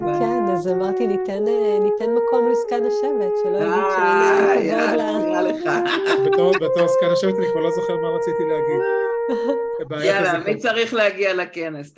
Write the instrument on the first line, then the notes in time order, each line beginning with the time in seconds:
horn
0.00 F4
0.64 F#4
1.34 G#4
1.99 A#4
2.64 G#4
3.98 G4
4.62 D#4
5.59 F4
5.93 G4
6.61 C5
7.23 A#4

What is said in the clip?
כן, אז אמרתי, ניתן, ניתן מקום לזקן השבט, שלא יגיד שאין כבוד ל... אה, יאללה, לך. בתור זקן השבט אני כבר לא זוכר מה רציתי להגיד. יאללה, מי צריך להגיע לכנס?